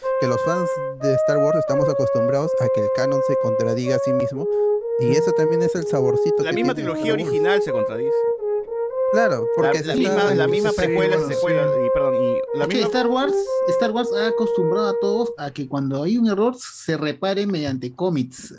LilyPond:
\new Staff \with { instrumentName = "horn" } { \time 4/4 \tempo 4 = 125 c''2 dis''4. cis''16 c''16 | cis''4 c''2. | cis''4 gis'4 ais'2 | gis'4. f'8 dis'4 gis'4 |
c''8 ais'4 gis'8 ais'8 c''4 ais'8~ | ais'8 gis'2 ais'4 c''8~ | c''2 ais'8 gis'8 ais'8 g'8 | c''4 ais'2. | }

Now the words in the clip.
que los fans de Star Wars estamos acostumbrados a que el canon se contradiga a sí mismo y eso también es el saborcito La que misma tiene trilogía Star Wars. original se contradice. Claro, porque la, la está- misma, la sí, precuela bueno, secuela, sí. y perdón, y la Es que misma Star Wars, Star Wars ha acostumbrado a todos a que cuando hay un error se repare mediante cómics.